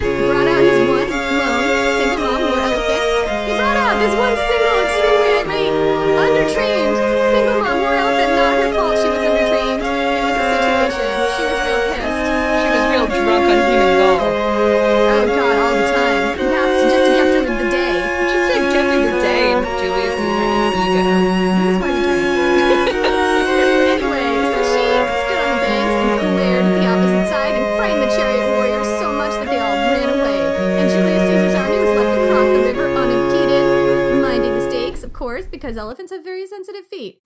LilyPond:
<<
  \new Staff \with { instrumentName = "violin" } { \time 4/4 \tempo 4 = 55 cis''4 f''4 dis''4 f''4~ | f''4 dis''2 f''4 | dis''4 f''4 fis''4 gis''4 | f''4 dis''4 f''4 fis''4 |
gis''2 ais''2 | gis''4 fis''4 f''2 | dis''2. f''8 dis''8~ | dis''2 cis''2 | }
  \new Staff \with { instrumentName = "violin" } { \time 4/4 gis'4 cis''4 dis''2 | d''4 ais'4 c''4 cis''4 | dis''4 cis''2 dis''4 | cis''4 c''4 cis''4 c''4 |
cis''1~ | cis''8 b'8 ais'8 c''8 cis''2~ | cis''4 c''2 cis''4~ | cis''4 c''4 gis'2 | }
  \new Staff \with { instrumentName = "viola" } { \time 4/4 f'4 gis'4. ais'8 c''4 | ais'8 gis'8 g'4 gis'2~ | gis'2 ais'4 dis'4 | f'8 fis'8 gis'2 fis'4 |
f'2 fis'2 | f'4 fis'4 gis'4 ais'4~ | ais'4 gis'2. | ais'4 gis'8 fis'8 f'2 | }
  \new Staff \with { instrumentName = "cello" } { \time 4/4 cis4 cis'4 c'8 ais8 gis4 | ais4 dis4 gis4 cis'4 | c'4 cis'8 c'8 ais4 c'4 | cis'4 gis4 cis'4 dis'4 |
f'4 cis'8 b8 ais8 gis8 fis4 | cis'4 dis'4 cis'8 b8 ais8 gis8 | fis4 gis2 cis'4 | fis4 gis4 cis2 | }
>>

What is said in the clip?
brought out his one lone single mom war elephant. He brought out this one single, extremely irate, undertrained single mom war elephant. Not her fault she was undertrained. It was a situation. She was real pissed. she was real drunk on human gall. Oh God, all the time. You'd have to just to get through the day. Just to get through the day with Julius Caesar and his ego. This is why we drink. anyway, so she stood on the banks and glared at the opposite side and frightened the chariot warriors so much that they all ran away. And Julius Caesar's army was left to cross the river unimpeded, minding the stakes, of course, because elephants have very sensitive feet.